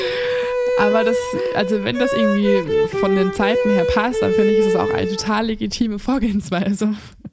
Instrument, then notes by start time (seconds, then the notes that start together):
violin
0.00 B4
1.94 C#5
2.42 B4
2.67 A4
2.92 G4
3.38 B4
4.11 A4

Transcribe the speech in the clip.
aber das, also wenn das irgendwie von den Zeiten her passt, dann finde ich, ist es auch eine total legitime Vorgehensweise.